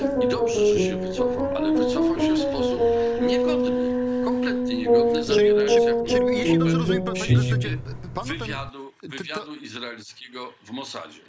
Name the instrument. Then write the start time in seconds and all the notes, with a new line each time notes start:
tuba
0.00 C#4
0.16 B3
0.38 A#3
0.54 G#3
0.76 F#3
1.17 B3
1.37 C#4
1.57 D#4
1.74 B3
1.95 E4
2.18 D#4
2.37 C#4
2.57 B3
2.77 A#3
3.17 B3
4.85 A#3
5.28 G#3
5.67 A#3
6.09 B3
6.44 E3
6.86 F#3
7.28 B2